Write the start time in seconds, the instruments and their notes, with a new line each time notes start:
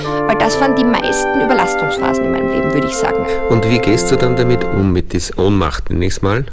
0.00 tuba D4, trombone F4, horn A4, trumpet D5
0.49 tuba C4, trombone E4
0.98 tuba B3, trombone D4, horn G4, trumpet G5
1.49 trumpet F5
1.96 tuba C4, trombone C4, trumpet E5
2.91 tuba A3, horn A4, trumpet F5
3.92 tuba F3